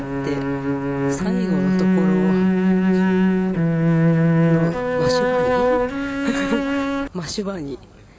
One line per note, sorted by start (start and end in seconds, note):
0.00 1.18 C#3
1.19 3.54 F#3
3.55 4.72 E3
4.72 5.89 B3
5.89 7.07 C#4